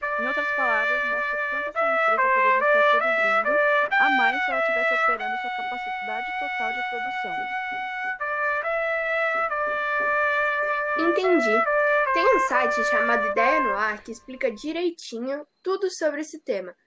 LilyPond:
\new Staff \with { instrumentName = "trumpet" } { \time 4/4 \tempo 4 = 139 d''1 | e''4 c''4 d''4 e''4 | d''4 g''4 fis''8 e''4. | fis''1~ |
fis''2. d''4 | e''2 d''2~ | d''2 e''4 d''4 | c''4 d''2 c''4 | }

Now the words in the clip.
Em outras palavras, mostra o quanto essa empresa poderia estar produzindo a mais se ela estivesse operando sua capacidade total de produção. Entendi. Tem um site chamado Ideia no Ar que explica direitinho tudo sobre esse tema.